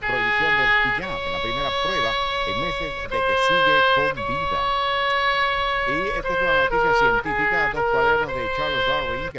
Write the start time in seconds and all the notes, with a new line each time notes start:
0.01 G#4
1.01 C#5
3.10 C5
4.16 C#5
6.23 C5
6.70 A#4
7.24 G#4
7.75 A#4
8.27 C5